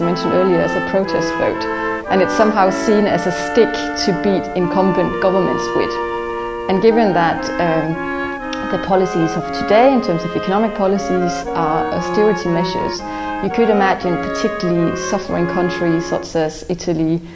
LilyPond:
<<
  \new Staff \with { instrumentName = "flute" } { \time 4/4 \tempo 4 = 118 a'2 b'4 c''4 | d''4 e''4 f''2~ | f''4 a''4 ais''2~ | ais''4. g''4 gis''4.~ |
gis''4. fis''4 f''4 dis''8~ | dis''4. f''4 fis''4 gis''8~ | gis''8 ais''4 gis''4 fis''4 f''8 | dis''4. cis''2~ cis''8 | }
  \new Staff \with { instrumentName = "oboe" } { \time 4/4 e'4 a'4 gis'4 a'4 | g'4 a'2.~ | a'4 d''2.~ | d''4. ais'4 c''4 cis''8~ |
cis''8 dis''4 c''4 cis''4 c''8~ | c''4. cis''8 c''8 cis''4.~ | cis''4. c''4 cis''8 dis''8 cis''8~ | cis''4 c''4 gis'2 | }
  \new Staff \with { instrumentName = "clarinet" } { \time 4/4 c'2 e'2 | d'4 e'4 d'2~ | d'4 f'2.~ | f'4. dis'2 f'8~ |
f'8 dis'4 gis'2~ gis'8~ | gis'2~ gis'8 cis'8 dis'8 f'8~ | f'8 fis'8 f'8 dis'4 ais'4 gis'8~ | gis'4 fis'4 f'2 | }
  \new Staff \with { instrumentName = "bassoon" } { \time 4/4 a4 f4 e4 a4 | b4 cis'4 d'2 | d4 d'4 ais2~ | ais4. dis'8 cis'8 c'4 cis'8~ |
cis'8 c'4 gis4 cis'4 gis8~ | gis4. cis'4 ais4 f8~ | f8 fis4 gis4 ais8 c'8 cis'8~ | cis'8 gis4. cis2 | }
>>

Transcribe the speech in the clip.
I mentioned earlier, as a protest vote. And it's somehow seen as a stick to beat incumbent governments with. And given that um, the policies of today, in terms of economic policies, are austerity measures, you could imagine particularly suffering countries such as Italy,